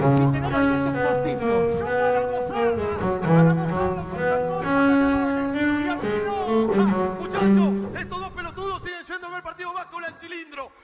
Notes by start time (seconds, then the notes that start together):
0.00 C#3
0.50 C#4
0.94 B3
1.40 A#3
1.85 B3
2.54 A#3
2.77 G#3
3.01 F#3
3.25 E3
3.69 F#3
4.16 B3
4.63 C#4
5.54 D4
6.02 G#3
6.46 A3
6.71 G3
6.89 F#3
7.38 G3